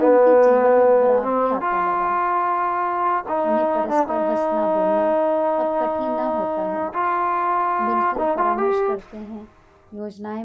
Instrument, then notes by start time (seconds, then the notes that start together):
trombone
0.00 B3
1.22 C4
1.60 F4
3.28 D#4
3.88 D4
4.07 D#4
6.93 F4
8.18 D#4
8.37 F4
8.57 G4